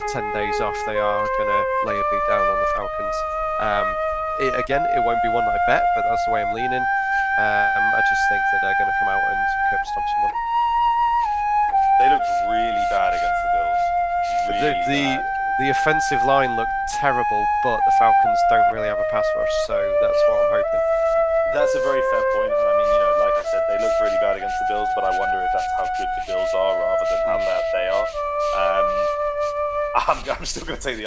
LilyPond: \new Staff \with { instrumentName = "flute" } { \time 4/4 \tempo 4 = 64 gis'4 c''4 d''4 dis''4~ | dis''4 f''2 g''4~ | g''2~ g''8 gis''8 ais''4 | gis''8 g''8 f''2. |
g''2 gis''4 g''8 f''8 | dis''4 d''4 e''4 c''4 | d''4 e''4 fis''2 | e''2 d''2 | }